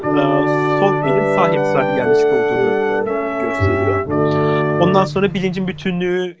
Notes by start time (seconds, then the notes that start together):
0.00 D3 D4 F#4 D5
1.02 G3 B4 E5
1.55 F#5
1.78 G5
2.01 A3 A4 F#5
2.54 G3
3.04 A3 C#4 E5
3.58 G2 G4
4.04 D3 A3 F#4 D5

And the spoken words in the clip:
e, sol elin sağ hemisferde yerleşik olduğunu e, gösteriyor. Ondan sonra bilincin bütünlüğü